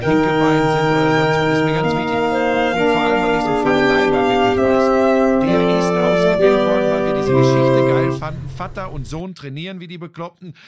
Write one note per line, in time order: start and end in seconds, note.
0.00 1.83 D#3
0.00 2.73 D#4
0.00 2.29 A#4
0.00 1.83 G5
1.83 3.63 A#3
1.83 3.64 F5
2.30 2.74 C5
2.74 4.56 D4
2.74 3.43 A#4
3.44 3.63 G#4
3.63 4.54 B3
3.63 5.45 G4
3.63 4.10 G5
4.13 4.56 F5
4.55 5.46 C4
4.55 5.93 C4
4.55 5.46 E5
5.46 6.37 F3
5.46 6.38 A4
5.46 7.25 D5
5.93 6.16 B3
6.16 6.39 A3
6.37 7.26 G3
6.37 7.29 B3
6.37 8.20 G4
7.25 8.17 C3
7.25 8.20 E4
7.25 8.16 C5